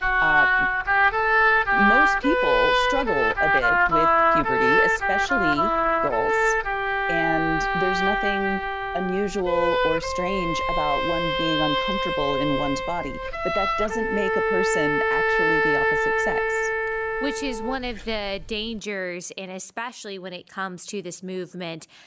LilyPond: \new Staff \with { instrumentName = "oboe" } { \time 4/4 \tempo 4 = 108 fis'4. g'8 a'4 g'4 | b'4. a'8 g'8 f'8 e'4 | a'4 g'8 f'8 e'4 a'4 | g'1~ |
g'4 b'4 c''2~ | c''1 | e''4 a'2.~ | a'1 | }